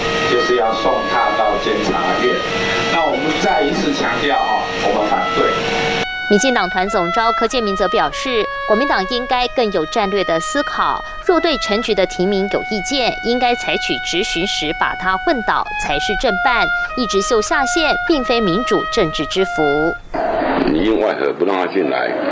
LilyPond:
\new Staff \with { instrumentName = "oboe" } { \time 4/4 \tempo 4 = 96 dis''4 cis''2 dis''4 | e''4 fis''4 dis''2 | e''4 fis''2 e''4 | dis''4 cis''2 dis''4~ |
dis''2 e''4 fis''4~ | fis''1~ | fis''4 gis''8 fis''8 f''4 dis''4 | f''4 dis''2 f''4 | }